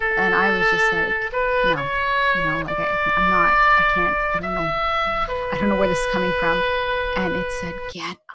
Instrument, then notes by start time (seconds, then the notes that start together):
oboe
0.00 A4
1.32 B4
1.76 C#5
2.67 D5
4.42 E5
5.28 B4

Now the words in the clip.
and i was just like no you know like I, i'm not i can't i don't know. I don't know where this is coming from and it said get